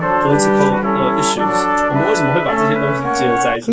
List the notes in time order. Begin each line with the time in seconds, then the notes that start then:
0.00 F#3 D4 A4 C5
0.29 G3 G4 B4
0.71 F#4
0.82 C#4 E4 A4
1.36 F#3 D4 A4 D5
1.92 G#3 B4 E5
2.47 A3 C#4 A4
2.74 B4
3.01 A#3 C#5 F#5